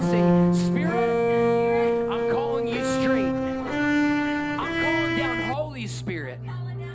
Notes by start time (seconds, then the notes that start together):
0.00 F3
0.89 A#3
2.75 C4
3.69 D4
4.63 E4